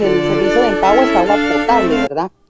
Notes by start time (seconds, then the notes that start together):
0.00 D3 F4 A4 D5
0.43 D4
0.82 C#4 E5
0.88 E4
1.26 D4 F5
1.66 A3 C4 E5
1.91 F5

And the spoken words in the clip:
el servicio de Empagua es agua potable, ¿verdad?